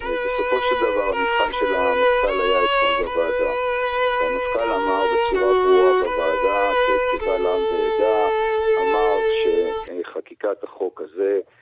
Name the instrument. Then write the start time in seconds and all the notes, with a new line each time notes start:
violin
0.00 B4
1.12 A#4
1.52 B4
2.27 C#5
3.06 B4
4.58 A#4
5.34 F#4
6.05 B4
7.19 A4